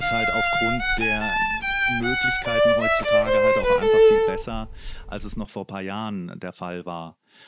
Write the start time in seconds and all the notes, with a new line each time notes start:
0.00 F5
0.79 F#5
1.00 G#5
1.20 A5
1.61 G5
2.03 F#5
2.45 D5
2.81 E5
3.04 D5
3.25 C5
3.63 B4
3.81 A4